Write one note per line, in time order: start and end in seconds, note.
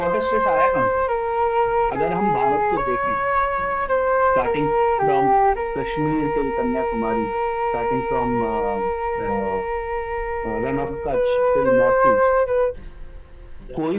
0.00 1.08 C5
1.08 1.91 A#4
1.94 2.76 G#4
2.76 3.87 C#5
3.87 4.43 C5
4.43 4.98 A#4
4.98 5.54 G4
5.55 11.10 A#4
11.12 11.65 B4
11.65 12.46 C5
12.46 12.73 B4